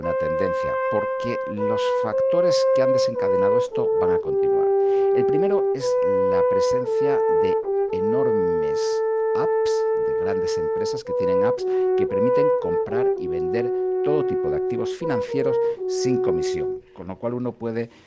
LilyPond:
\new Staff \with { instrumentName = "horn" } { \time 4/4 \tempo 4 = 114 c''2. b'4 | c''2 b'4 a'4 | g'2. b'4~ | b'4 a'4. g'8 a'4~ |
a'1~ | a'4 b'4 fis'4 b'4 | a'8 g'8 fis'2.~ | fis'8 b'8 ais'4 fis'2 | }